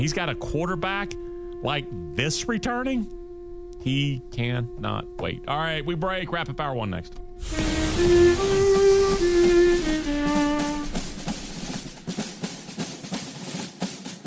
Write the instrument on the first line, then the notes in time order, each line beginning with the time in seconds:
viola
0.00 F4
7.50 D#4
7.96 F4
8.36 G4
9.19 F4
9.81 D#4
10.04 D4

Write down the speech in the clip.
he's got a quarterback like this returning, he cannot wait. All right, we break. Rapid Power One next.